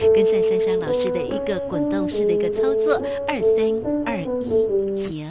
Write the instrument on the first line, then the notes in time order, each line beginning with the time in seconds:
tuba
0.00 A3
0.86 B3
1.29 C#4
1.71 D4
2.12 G#3
2.55 A3
2.99 C#4
3.39 A3
3.84 D4
4.04 C#4
4.25 B3
4.49 A3
4.68 G3